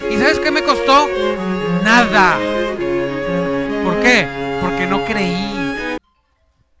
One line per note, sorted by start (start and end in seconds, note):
0.00 0.46 C#4
0.00 0.95 F4
0.00 0.46 G#4
0.00 1.84 C#5
0.46 1.15 A#3
0.46 1.13 A#4
0.95 1.37 F#4
1.13 1.37 G#3
1.13 1.36 C5
1.37 1.60 F#3
1.37 1.83 G#4
1.37 2.28 C#5
1.63 1.86 F3
1.85 2.07 F#3
1.85 2.08 A#4
1.85 2.78 D#5
2.07 2.30 D#3
2.07 2.31 F#4
2.28 2.77 G#3
2.28 2.54 D#4
2.28 2.74 C5
2.54 2.66 F4
2.66 2.76 F#4
2.76 3.24 C#3
2.76 3.08 F4
2.76 5.98 G#4
2.76 3.69 C#5
3.08 3.20 D#4
3.24 3.45 F3
3.24 3.92 C#4
3.45 3.67 C#3
3.67 4.13 G#3
3.67 4.15 D#5
3.92 4.14 C4
4.14 5.51 C#3
4.14 5.76 C#4
4.14 5.54 F5
5.51 5.75 C#4
5.51 5.98 G#5
5.76 5.98 B3
5.76 5.98 D#4